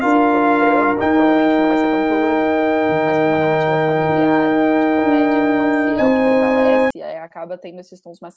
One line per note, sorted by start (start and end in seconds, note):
0.00 0.98 D4
0.00 0.96 F4
0.00 5.97 A#4
0.00 0.95 F5
0.98 6.90 D#4
0.98 2.89 D#4
0.98 5.97 G5
2.89 4.08 D#3
4.08 5.02 D#4
5.02 5.98 D4
5.97 6.90 C4
5.97 6.90 C5
5.97 6.90 G#5